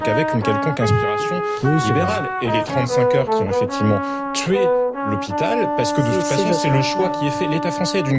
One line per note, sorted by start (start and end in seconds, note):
0.00 0.40 D#4
0.42 0.79 C#4
0.79 1.61 G#4
1.64 2.45 F#4
2.47 2.67 D#4
2.68 2.88 C#4
2.88 3.25 B3
3.25 3.46 A3
3.49 3.67 B3
3.67 4.49 C#4
4.52 4.93 B3
4.93 5.29 C#4
5.29 8.14 D4